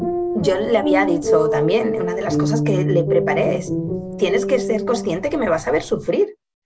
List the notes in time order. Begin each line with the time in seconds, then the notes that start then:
0.00 F4
0.41 C#4
0.81 D4
1.23 A3
2.28 D3
3.05 G3
3.44 F#3
3.67 E3
3.87 F#3
4.27 G3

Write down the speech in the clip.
yo le había dicho también, una de las cosas que le preparé es, tienes que ser consciente que me vas a ver sufrir